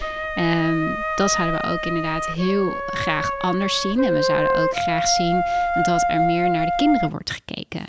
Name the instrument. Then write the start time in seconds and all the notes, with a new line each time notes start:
flute
0.00 D#5
2.37 C#5
3.96 C5
4.73 F5